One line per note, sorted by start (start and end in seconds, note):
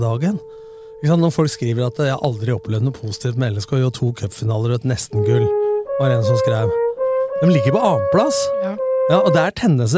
0.00 5.11 A4
5.11 5.84 G#4
5.85 6.22 C#5
6.22 6.58 C5
6.59 6.95 A#4
6.97 7.28 C5
7.28 8.75 C#5
8.76 9.48 C5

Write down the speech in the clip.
dagen. Når folk skriver at 'jeg aldri opplevd noe positivt med LSK', jo to cupfinaler og et nesten-gull, var det en som skrev. De ligger på annenplass! Ja. Ja, og det er tendenser.